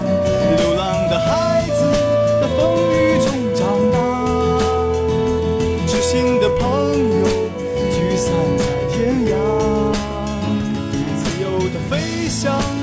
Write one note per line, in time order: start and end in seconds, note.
0.00 0.83 D5
0.84 1.68 E5
1.68 2.48 D5
2.48 3.32 C5
3.33 4.16 B4
4.18 5.83 A4
5.83 6.66 B4
6.68 7.52 A4
7.52 9.17 B4
9.17 10.00 A4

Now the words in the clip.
流浪的孩子在风雨中长大，知心的朋友聚散在天涯。自由的飞翔